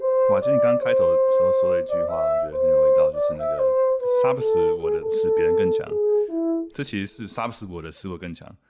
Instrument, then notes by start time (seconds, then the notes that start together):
horn
0.00 C5
0.41 D5
0.80 C5
1.88 D5
2.08 E5
2.51 C5
3.13 D5
3.38 E5
3.58 C5
3.99 B4
4.38 A4
4.79 G#4
5.01 A4
5.87 G#4
6.28 E4